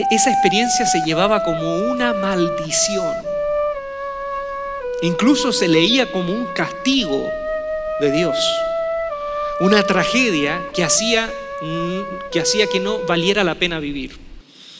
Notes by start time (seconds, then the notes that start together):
0.00 G5
0.52 F#5
1.10 E5
1.59 D5
2.68 E5
3.23 D5
3.74 C#5
4.80 B4
5.88 C#5
6.96 D#5
8.02 E5
9.09 D5
10.17 C#5
10.72 D5
10.96 E5
11.25 C#5
12.30 B4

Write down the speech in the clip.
esa experiencia se llevaba como una maldición. Incluso se leía como un castigo de Dios una tragedia que hacía, mm, que hacía que no valiera la pena vivir.